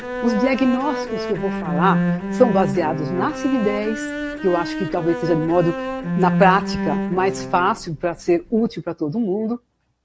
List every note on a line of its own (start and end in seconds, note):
0.00 0.53 B3
0.53 0.80 C4
0.81 1.07 B3
1.07 1.34 A3
1.37 1.65 G3
1.65 2.19 F3
2.19 2.74 G3
2.76 3.29 C3
3.29 3.83 C4
3.83 4.37 D4
4.37 4.92 D#4
4.94 5.49 B3
5.51 6.03 C4
6.03 6.58 F3
6.58 7.13 G3
7.14 7.69 C3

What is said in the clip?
os diagnósticos que eu vou falar são baseados na CID-10, que eu acho que talvez seja de modo, na prática, mais fácil para ser útil para todo mundo.